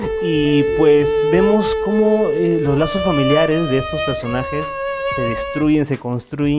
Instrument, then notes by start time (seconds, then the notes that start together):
violin
0.00 A4
2.79 D5
3.51 D#5
4.24 C#5